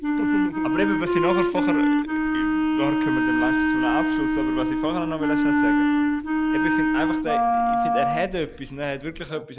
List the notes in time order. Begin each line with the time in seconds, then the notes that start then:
0.00 D4
0.50 D#4
1.03 F4
1.52 D4
2.05 D#4
5.18 D4
6.23 D#4
7.24 A#3